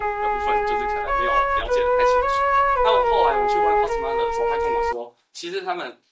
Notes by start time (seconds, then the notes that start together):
0.00 G#4
1.06 C#5
1.67 B4
2.21 C#5
2.75 B4
3.03 A#4
3.30 G#4
3.88 A#4